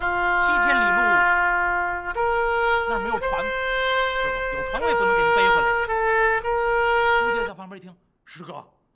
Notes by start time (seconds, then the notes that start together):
0.00 F4
2.15 A#4
3.21 C5
4.81 A#4
5.87 A4
6.43 A#4